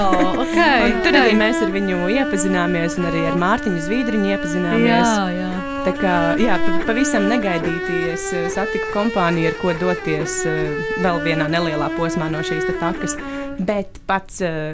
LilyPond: \new Staff \with { instrumentName = "cello" } { \time 4/4 \tempo 4 = 141 e'2 fis'4 e'4 | d'2. cis'4 | d'1~ | d'4 cis'4 d'4 e'4 |
d'4. e'8 fis'4 g'4 | a'4 ais'4 a'8 ais'8 a'8 g'8 | fis'4 a'4 d'4 e'4~ | e'4 fis'4 e'8 d'8 cis'4 | }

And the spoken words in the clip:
Wow, okay, Un tur arī mēs ar viņu iepazināmies, un arī ar Mārtiņu Zviedriņu iepazināmies. Jā, jā. Tā kā jā, pa- pavisam negaidīti es eh, satiku kompāniju, ar ko doties eh, vēl vienā nelielā posmā no šīs takas. Bet pats